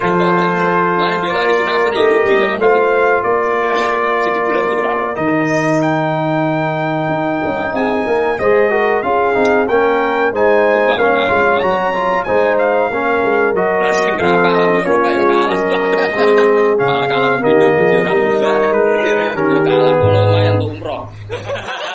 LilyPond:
<<
  \new Staff \with { instrumentName = "trumpet" } { \time 4/4 \tempo 4 = 93 c''2 d''4 dis''4 | f''4 d''2. | dis''4 g''2. | gis''4 dis''4 f''4 g''4 |
gis''4 f''4 ais''4 gis''8 f''8~ | f''4 dis''4 f''8 dis''8 cis''4 | dis''2 f''4 dis''4~ | dis''8 cis''8 b'4 ais'8 gis'4. | }
  \new Staff \with { instrumentName = "horn" } { \time 4/4 a'2 ais'2 | c''4 ais'2.~ | ais'1 | gis'8 ais'8 c''8 ais'8 gis'4 ais'4 |
c''4 cis''2 c''4 | ais'2 a'4 f'4 | ais'4 gis'2 g'8 gis'8 | ais'4. gis'8 g'4 dis'4 | }
  \new Staff \with { instrumentName = "trombone" } { \time 4/4 f'2. g'4 | f'1 | dis'1~ | dis'4 gis'8 fis'8 f'8 dis'8 cis'4 |
dis'4 cis'8 f'8 fis'8 f'8 dis'4 | cis'4 fis'4 c'4 cis'4~ | cis'4 c'4 cis'8 c'8 ais4 | dis'2 cis'8 b4. | }
  \new Staff \with { instrumentName = "tuba" } { \time 4/4 f2 ais4 a8 g8 | a4 ais2. | dis2. dis'8 cis'8 | c'8 ais8 gis4 cis'8 c'8 ais4 |
gis4 ais8 gis8 fis4 gis4 | ais8 gis8 fis4 f4 ais8 gis8 | fis4 gis4 cis4 dis8 f8 | g4 gis4 dis4 gis,4 | }
>>